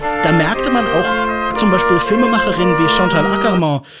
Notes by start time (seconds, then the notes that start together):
0.00 D4 A4 F5
0.52 C4 G4 C5 D#5
0.81 A#3
1.02 A3 F4 F5
1.28 D#5
1.54 A#3 A#4 D5
2.04 A3 C5
2.57 A#3 A#4 D5
2.84 A3
3.08 G3 G4 D#5